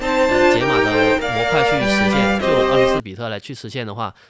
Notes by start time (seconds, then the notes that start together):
0.00 C4 D#4 C5 A5
0.29 D4 F4
0.59 D#4 G4 A#4 G5
0.90 A4 C5
1.17 A#3 A#4 D5 F5
1.78 G3 B4 G5
2.11 F5
2.39 C4 G4 C5 D#5